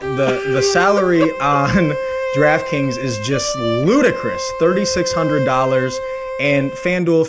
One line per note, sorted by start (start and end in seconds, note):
0.01 1.12 G4
1.13 3.30 C5
3.30 3.86 D5
3.88 6.94 C5